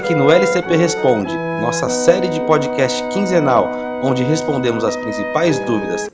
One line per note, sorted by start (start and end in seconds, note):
0.00 0.63 G#3
0.00 0.61 B3
0.00 0.61 B4
0.00 0.61 F5
0.61 1.24 F#3
0.61 0.95 C#4
0.61 1.22 A4
0.61 1.22 F#5
0.96 1.23 D#4
1.23 1.84 E3
1.23 1.83 E4
1.23 6.09 B4
1.23 1.84 G#5
1.83 5.46 B3
1.83 6.08 D#4
1.83 4.87 F#5
4.87 5.47 D#5
5.46 5.76 G3
5.46 6.07 G#5
5.79 6.09 G#3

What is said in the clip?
que no LCP Responde, nossa série de podcast quinzenal, onde respondemos as principais dúvidas